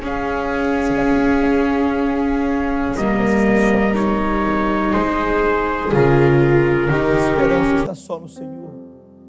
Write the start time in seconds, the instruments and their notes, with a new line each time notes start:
0.00 double bass C#4, viola C#4, violin G#4, trumpet F5
2.96 double bass G3, viola A#3, violin A#4, trumpet D#5
3.94 viola D#4, trumpet C#5
4.91 double bass G#3, violin G#4, trumpet C5
5.92 double bass C#3, viola F4, trumpet A#4
6.89 double bass D#3, viola D#4, violin G4
7.36 viola C#4